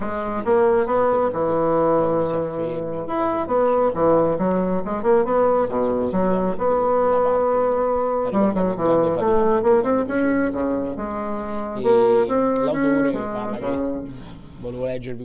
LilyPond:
\new Staff \with { instrumentName = "bassoon" } { \time 4/4 \tempo 4 = 137 gis4 ais4 b4 e4~ | e2. e'4 | b4 e4 fis4 gis8 ais8 | b4 b,4 fis4 b4~ |
b2. g8 fis8 | e4 a4 ais8 c'8 cis'4 | cis4 gis2 ais4 | c'4 cis'4 gis4 cis4 | }